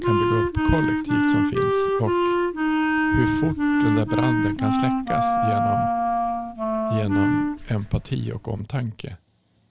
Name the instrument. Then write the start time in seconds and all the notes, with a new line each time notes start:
clarinet
0.00 F4
0.52 D#4
1.05 D4
1.52 G4
2.03 F4
2.53 D#4
3.54 D4
4.04 D#4
4.55 C4
5.04 A#3
6.55 A3
7.05 D4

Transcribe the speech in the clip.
kan bygga upp kollektivt som finns. Och hur fort den där branden kan släckas genom genom empati och omtanke.